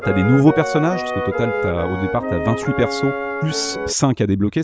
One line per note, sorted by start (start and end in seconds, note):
0.00 0.23 B3
0.00 0.46 G#4
0.00 0.21 C#5
0.00 0.44 F5
0.21 0.45 G#3
0.21 0.43 B4
0.44 0.89 A#3
0.44 1.32 F#4
0.44 0.87 C#5
0.44 0.88 F#5
0.88 1.29 B3
0.88 1.76 B4
0.88 1.31 D#5
1.29 1.51 A#3
1.29 1.75 G#4
1.29 1.74 F5
1.51 1.72 G#3
1.75 2.18 A#3
1.75 2.17 C#4
1.75 2.20 A#4
1.75 2.20 F#5
2.17 2.61 C4
2.17 2.60 D#4
2.17 3.48 G#4
2.17 2.64 D#5
2.64 3.92 C#4
2.64 3.49 C#4
2.64 3.47 F5
3.47 3.71 A3
3.47 3.70 A4
3.47 3.90 F#5
3.71 3.92 G#3
3.71 3.92 B4